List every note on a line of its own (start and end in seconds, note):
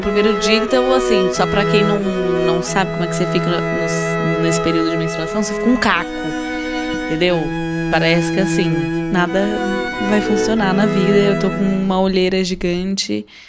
0.00 0.35 G#3
0.00 0.67 G#4
0.00 9.55 B4
0.00 0.67 E5
0.35 0.68 A3
0.67 1.34 B3
0.67 1.33 F#4
0.67 1.33 D#5
1.33 2.01 E3
1.33 2.00 G#4
1.33 1.98 E5
2.01 2.66 B3
2.01 2.63 F#4
2.01 2.66 D#5
2.63 5.29 E3
2.63 5.92 G#4
2.63 5.95 E5
5.29 5.92 G#3
5.92 7.24 B3
5.92 7.26 D#4
5.92 7.27 F#5
7.27 9.27 E3
7.27 9.91 E4
7.27 9.26 G#5
9.26 9.91 B3
9.26 10.55 F#5
9.55 9.87 F#4
9.91 10.57 B2
9.91 10.57 D#4
9.91 10.23 B4
10.23 10.56 A4
10.55 11.90 E3
10.55 11.91 B3
10.55 11.88 G#4
10.55 11.87 E5